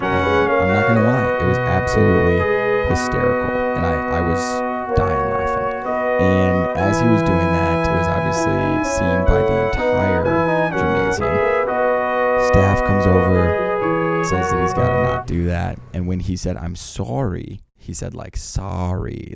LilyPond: <<
  \new Staff \with { instrumentName = "trumpet" } { \time 4/4 \tempo 4 = 126 fis''4 f''4 dis''2~ | dis''1~ | dis''2~ dis''16 cis''4.~ cis''16~ | cis''16 dis''2 gis''4.~ gis''16~ |
gis''2.~ gis''8 fis''8~ | fis''4. gis''4 fis''4 e''8~ | e''8 dis''2.~ dis''8~ | dis''4 cis''2 dis''4 | }
  \new Staff \with { instrumentName = "horn" } { \time 4/4 ais'8 b'8 cis''4. b'4.~ | b'1~ | b'2~ b'16 cis''4.~ cis''16~ | cis''16 b'2.~ b'8.~ |
b'2~ b'8 cis''4.~ | cis''8 b'2 ais'4 b'8~ | b'1~ | b'2 ais'4 b'4 | }
  \new Staff \with { instrumentName = "trombone" } { \time 4/4 cis'4. fis'2~ fis'8~ | fis'4 gis'4 fis'2~ | fis'1~ | fis'2~ fis'16 e'4.~ e'16~ |
e'1~ | e'8 dis'4 e'8 dis'8 cis'4 gis'8~ | gis'8 fis'2.~ fis'8 | gis'2 fis'2 | }
  \new Staff \with { instrumentName = "tuba" } { \time 4/4 fis8 gis8 ais4 b4 b,4 | a4 gis4 b2~ | b2~ b16 ais4.~ ais16~ | ais16 b2 e4.~ e16~ |
e4. e'8 dis'8 cis'8 b8 a8~ | a8 b4 e4 fis4 gis8 | ais8 b2. ais8 | gis8 fis8 e4 fis4 b,4 | }
>>